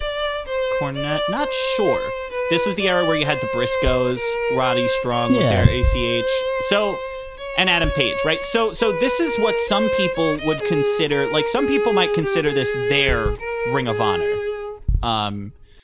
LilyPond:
\new Staff \with { instrumentName = "violin" } { \time 4/4 \tempo 4 = 130 d''4 c''4 d''4 c''4~ | c''4 b'4 d''4 c''4~ | c''4 ais'4 c''4 cis''4 | c''1 |
cis''2. b'4 | ais'4 c''4 cis''8 dis''8 gis'4 | ais'4 gis'4. g'8 gis'4~ | gis'4 ais'4 gis'2 | }